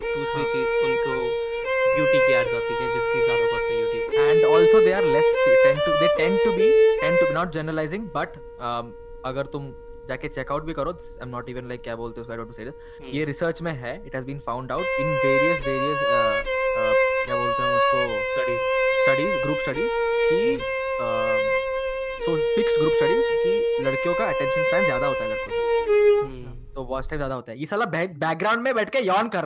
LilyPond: \new Staff \with { instrumentName = "violin" } { \time 4/4 \tempo 4 = 73 ais'2 c''4 ais'4~ | ais'4 a'4 ais'8 c''8 d''8 ais'8 | a'8 c''8 ais'2.~ | ais'1~ |
ais'2 c''4 cis''4 | c''4 cis''4 c''2 | ais'4 c''2 ais'4~ | ais'4 c''2 ais'8 gis'8 | }